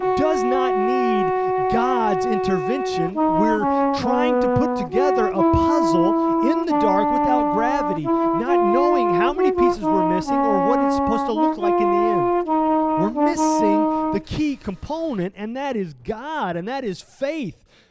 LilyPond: \new Staff \with { instrumentName = "saxophone" } { \time 4/4 \tempo 4 = 135 fis'1~ | fis'2. dis'4 | cis'4 b2 fis'4 | e'2. d'4~ |
d'2 e'4 f'4~ | f'4 fis'8 f'8 dis'4 cis'4~ | cis'4. dis'8 f'2 | dis'4. d'8 dis'2 | }